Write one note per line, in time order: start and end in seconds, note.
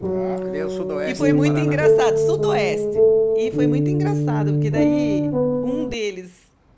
0.01 1.18 F#3
1.18 1.78 D3
1.80 2.37 A3
2.37 2.94 G#3
2.94 3.53 A3
3.53 4.71 D3
4.75 5.32 D4
5.32 5.91 B3